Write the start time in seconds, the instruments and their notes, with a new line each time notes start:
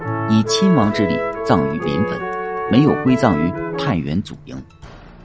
0.00 tuba A2, trombone C#4, horn E4, trumpet A4
0.43 tuba A3, trombone E4, horn A4, trumpet C#5
0.90 tuba G#3, horn B4, trumpet E5
1.33 tuba A3, horn A4, trumpet C#5
1.77 tuba F3, trombone G#4, horn B4
2.19 tuba F#3, trombone F#4, horn A4
2.68 tuba E3
2.86 tuba D3, trumpet D5
3.05 tuba C#3, trombone E4, trumpet E5
3.32 tuba D3
3.52 tuba E3, horn G#4, trumpet B4
3.73 trombone C#4, trumpet C#5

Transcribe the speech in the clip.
以亲王之礼葬于临汾，没有归葬于太原祖茔。